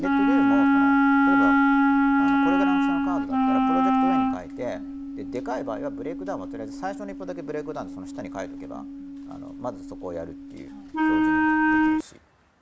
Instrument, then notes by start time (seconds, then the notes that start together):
clarinet
0.00 C#4
3.28 C4
4.36 C#4
10.93 D#4